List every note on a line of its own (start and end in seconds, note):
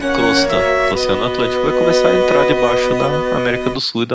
0.00 0.93 A#3
0.00 0.47 C#4
0.00 0.93 C#5
0.00 0.47 F#5
0.48 3.77 F#4
0.48 0.95 E5
0.93 3.74 B3
0.93 3.75 B4
0.93 3.77 D#5